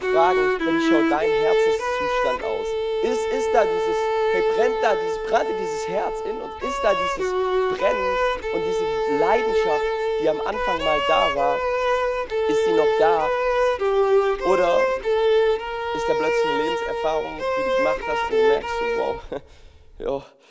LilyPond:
\new Staff \with { instrumentName = "violin" } { \time 4/4 \tempo 4 = 100 fis'4 e'4 a'4 b'4 | a'1~ | a'2. cis''4 | fis'4 b'4 a'2~ |
a'4. b'8 cis''4 b'4~ | b'8 a'4. b'4 g'4 | c''4 a'4 ais'2~ | ais'4 c''4 ais'8 a'8 ais'4 | }